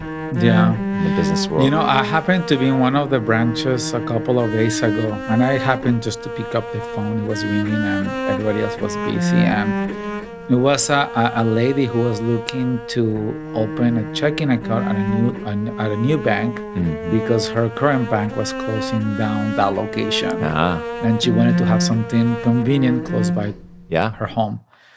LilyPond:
\new Staff \with { instrumentName = "cello" } { \time 4/4 \tempo 4 = 82 dis8 f8 g4 gis4 ais4 | dis2 dis'4 c'4 | ais2 dis'8 d'8 c'8 ais8 | gis8 f8 g8 gis8 ais2~ |
ais2 dis2 | g4 gis2 a4 | ais4 c'4 cis'4 a4 | ais4 f4 ais4 dis8 f8 | }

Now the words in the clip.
Yeah. in the business world You know, I happened to be in one of the branches a couple of days ago, and I happened just to pick up the phone. It was ringing, and everybody else was busy. And it was a, a, lady who was looking to open a checking account at a new at a new bank Mhm. because her current bank was closing down that location, ah and she wanted to have something convenient close by yeah her home.